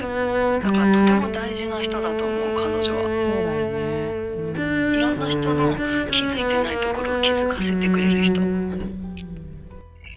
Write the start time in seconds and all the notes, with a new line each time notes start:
0.00 B3
0.62 G3
1.21 A3
4.56 D4
5.16 D3
5.77 D4
6.09 C#4
6.37 B3
6.66 A#3
6.95 B3
7.58 F#3